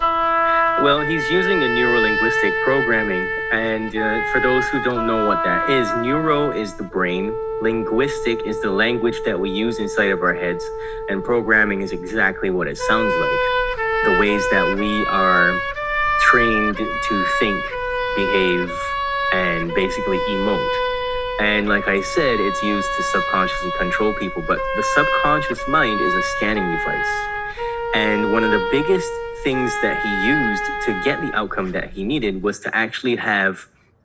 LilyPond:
\new Staff \with { instrumentName = "oboe" } { \time 4/4 \tempo 4 = 61 e'4 a'2. | gis'4 e'2 a'4~ | a'1~ | a'4 b'4 a'8 b'8 cis''4 |
d''4 cis''4 b'4 cis''4 | b'2 cis''2~ | cis''4 c''4 cis''4 gis'4 | ais'2 gis'2 | }